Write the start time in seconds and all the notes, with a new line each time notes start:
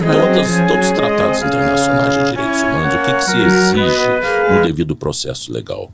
0.00 G#3 C4 G#4 D#5
0.21 F#3
0.46 F3 C#4 G#5
0.71 F#3
0.94 G#3 D#5
1.20 C4
1.40 C#3 C#4 F5
2.33 C#4 E4 C#5 G#5
2.80 A#3 C#4 F#5
3.26 F#3 F#4 A#4
3.75 B3 B4 D#5
4.22 A#3 G#4 F5
4.46 G#3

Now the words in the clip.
em todos, todos os tratados internacionais de direitos humanos, o que, que se exige no devido processo legal?